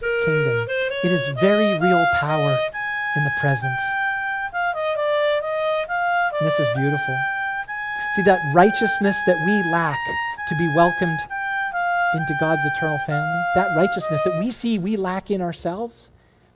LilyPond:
\new Staff \with { instrumentName = "clarinet" } { \time 4/4 \tempo 4 = 133 ais'4. c''8 cis''4 dis''4 | f''4 dis''4 gis''2 | g''2 f''8 dis''8 d''4 | dis''4 f''4 d''4 g''4~ |
g''4 gis''2 g''4 | gis''2 ais''4 gis''4~ | gis''4 g''4 f''4 g''4~ | g''4 f''2 dis''4 | }